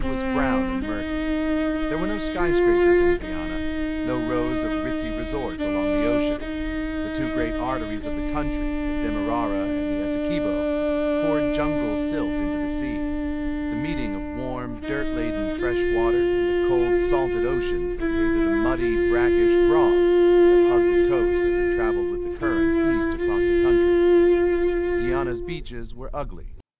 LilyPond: \new Staff \with { instrumentName = "viola" } { \time 4/4 \tempo 4 = 75 c'4 dis'2 f'4 | dis'2. d'4 | dis'2 d'2~ | d'1~ |
d'2~ d'8 dis'4 f'8~ | f'2~ f'8 e'4 f'8~ | f'1 | e'4 f'2. | }